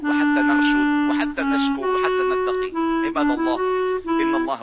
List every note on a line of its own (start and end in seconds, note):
0.00 1.34 D4
1.35 1.79 C#4
1.79 2.68 F#4
2.71 3.13 E4
3.13 3.35 D4
3.35 3.54 E4
3.54 3.99 F#4
4.04 4.49 E4